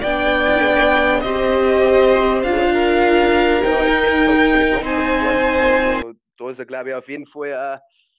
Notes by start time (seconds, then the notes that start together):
0.00 B3 D4 D5 G5
1.20 C4 G4 C5 D#5
2.43 D4 F4 F5
2.73 A#4
3.62 D#4 G5
4.81 C4 C5 G#5